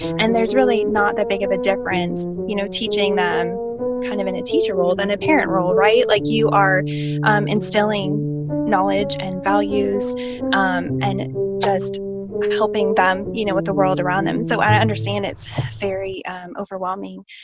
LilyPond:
\new Staff \with { instrumentName = "tuba" } { \time 4/4 \tempo 4 = 127 e8 fis8 gis4 ais4 b4 | f4 fis4 gis4 ais4 | b4. a8 g8 fis8 g8 e8 | a4 d2. |
fis4 d4 d'4 cis'4 | d'8 c'8 b4 c'4 c4 | g2 gis4 a8 cis'8 | fis8 e8 d4 e4 a,4 | }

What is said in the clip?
And there's really not that big of a difference, you know, teaching them kind of in a teacher role than a parent role, right? Like you are um, instilling knowledge and values um, and just helping them you know with the world around them so i understand it's very um, overwhelming